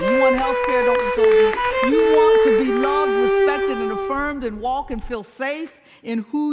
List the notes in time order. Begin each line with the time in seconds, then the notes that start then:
0.00 C5
0.42 B4
1.16 A4
1.55 B4
1.72 C5
1.90 A4
2.66 G4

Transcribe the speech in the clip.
You want health care? Don't withhold it from another. You want to be loved, respected, and affirmed and walk and feel safe in who